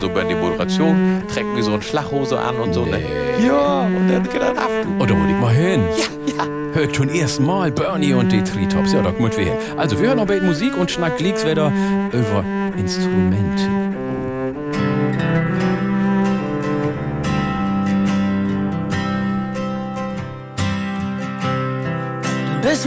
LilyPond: \new Staff \with { instrumentName = "cello" } { \time 4/4 \tempo 4 = 99 a4 fis4 gis4 a4~ | a4 b4 fis4 b8 a8 | g4 a4 d2~ | d4 fis4 g4 a4 |
d4 d'8 cis'8 b8 a8 g4 | a8 g8 fis4 g4 c4 | d4 e8 fis8 g4 d4 | d,4 g,2. | }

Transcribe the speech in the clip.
so bei der Moderation, trägt mir so eine Schlaghose an und so, Nee. ne? Ja, und dann geht das ab, du. Oh, da muss ich mal hin. Ja, ja. Hör ich schon erst mal Bernie und die Treetops. Ja, da müssen wir hin. Also, wir hören noch ein bisschen Musik und schnack gleich wieder über Instrumente. Du bist